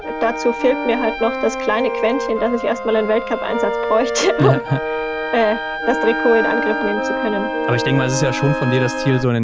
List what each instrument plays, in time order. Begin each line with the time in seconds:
0.00 bassoon D#4, saxophone A#4, clarinet D#5, oboe G5
0.58 bassoon D4
1.17 bassoon C4, saxophone C5
1.73 bassoon A#3
2.34 bassoon G#3, oboe F5
3.46 bassoon A#3, saxophone A#4, clarinet D5
4.63 bassoon D#3, clarinet D#5, oboe G5
5.78 saxophone D#4, bassoon D#4, clarinet A#4
6.37 bassoon D4
6.94 bassoon C4, clarinet C5
7.51 bassoon A#3
8.10 bassoon C4, oboe G#5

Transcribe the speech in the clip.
dazu fehlt mir halt noch das kleine Quäntchen, dass ich erstmal einen Weltcup-Einsatz bräuchte, ja. äh, das Trikot in Angriff nehmen zu können. Aber ich denke mal, es ist ja schon von dir das Ziel, so in den